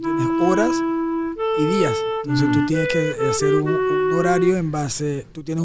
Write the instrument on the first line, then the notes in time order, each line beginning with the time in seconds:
clarinet
0.00 E4
1.36 A4
2.25 D4
2.71 B4
3.16 A4
3.39 G4
3.63 F#4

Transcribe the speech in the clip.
tienes horas y días. Entonces Ujú. tú tienes que hacer un, un horario en base, tú tienes